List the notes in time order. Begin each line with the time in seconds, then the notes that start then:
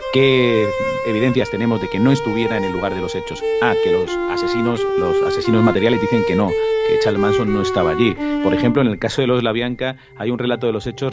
0.00 C5
1.37 A#4
3.40 A4
4.07 F4
4.75 G4
5.44 F4
5.76 A#4
6.47 A4
7.15 G4
7.47 F#4
8.16 D4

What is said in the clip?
¿Qué evidencias tenemos de que no estuviera en el lugar de los hechos? Ah, que los asesinos, los asesinos materiales dicen que no, que Charles Manson no estaba allí. Por ejemplo, en el caso de los La Bianca hay un relato de los hechos